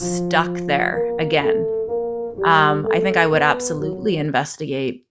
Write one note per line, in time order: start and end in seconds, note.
0.00 0.92 F3
0.92 1.40 A#3
1.41 1.87 A3
1.87 2.35 A#3
2.36 2.83 G3
2.83 3.30 A3
3.31 3.78 B3
3.79 4.26 F#3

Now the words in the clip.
stuck there again, um, I think I would absolutely investigate